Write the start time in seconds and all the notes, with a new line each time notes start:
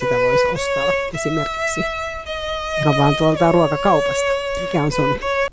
0.00 B4
0.55 C#5
1.13 E5
2.25 D#5
3.35 C#5
4.89 B4
5.21 C#5